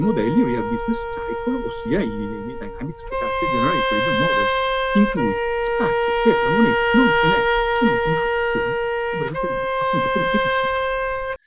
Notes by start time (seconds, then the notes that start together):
0.00 A#4
3.10 C5
5.16 A#4
9.33 C5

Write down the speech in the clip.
modelli Real Business Cycle, ossia i, i Dynamic Stochastic General Equilibrium Models, in cui spazio per la moneta non ce n'è, se non come frizione di breve periodo, appunto come epiciclo.